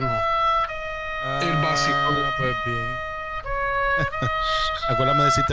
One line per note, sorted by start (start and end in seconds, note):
0.00 0.67 E5
0.67 3.43 D#5
3.44 4.11 C#5
4.11 4.80 D#5
4.81 5.50 E5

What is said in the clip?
a darnos el básico. Ah, pues bien. Acuérdame de decirte